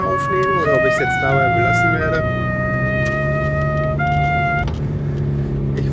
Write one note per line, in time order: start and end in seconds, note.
0.00 0.65 C#5
0.65 0.98 D#5
0.98 1.31 F#5
1.32 1.98 F5
1.99 3.98 D#5
3.98 4.64 F5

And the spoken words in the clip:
aufnehme oder ob ich es jetzt dabei belassen werde. Ich